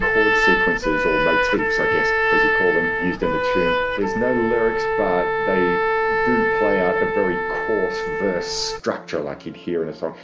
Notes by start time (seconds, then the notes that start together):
0.00 A4
0.82 B4
1.57 A4
3.21 B4
4.01 A4